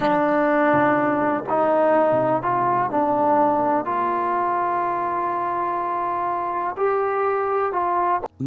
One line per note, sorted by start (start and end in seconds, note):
0.00 1.43 D4
1.49 2.42 D#4
2.42 2.90 F4
2.90 3.85 D4
3.85 6.75 F4
6.77 7.72 G4
7.72 8.20 F4